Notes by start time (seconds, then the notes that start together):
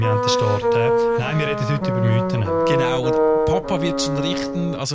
0.01 B3
0.61 A#3
1.21 G#3
1.80 F#3
2.43 E3
3.01 D#3
3.62 C#3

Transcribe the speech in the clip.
wir haben den Start. He? Nein, wir reden heute über Mythen. Genau, und Papa wird schon richten, also